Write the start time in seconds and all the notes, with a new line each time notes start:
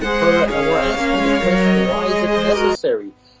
0.00 G#3 G#4 C5 F#5
0.47 C#4 C#5 F5
0.72 C4
0.94 A#3 C#4
1.17 G#3
1.40 F#3 A#4
1.63 D#5
1.89 G#3 G#4
2.33 C5
2.53 F#4 A#4